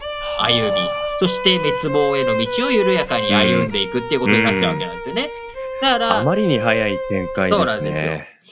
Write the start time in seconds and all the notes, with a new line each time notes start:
0.00 D5
1.23 B4
1.86 C5
2.44 B4
3.06 C5
3.69 A#4
5.54 C5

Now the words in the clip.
歩み、はそして滅亡への道を緩やかに歩んでいくっていうことになっちゃうわけなんですよね。だから、あまりに早い展開ですね。そうなんですよ